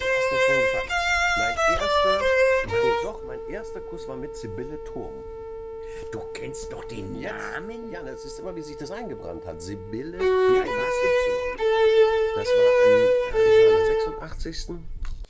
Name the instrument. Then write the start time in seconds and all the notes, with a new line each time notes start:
violin
0.00 C5
0.89 F5
1.56 E5
1.79 D5
2.20 C5
2.68 A#4
3.10 A4
10.20 F#4
10.66 B4
11.57 A4
12.44 B4
13.31 A4